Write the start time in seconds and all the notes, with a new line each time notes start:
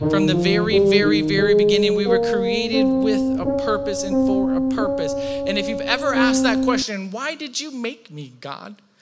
0.01 D#3
0.32 F3
0.71 G3
1.01 D#3
1.36 G#3
2.05 A#3
2.71 C4
3.44 C#4
4.09 C4
4.78 C#4
6.13 C4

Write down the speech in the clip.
From the very, very, very beginning, we were created with a purpose and for a purpose. And if you've ever asked that question, why did you make me, God?